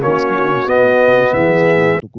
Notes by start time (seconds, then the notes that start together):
0.00 A#3 C#4 F#4 C#5
0.66 B3 D#5
1.33 E3 G#4 E5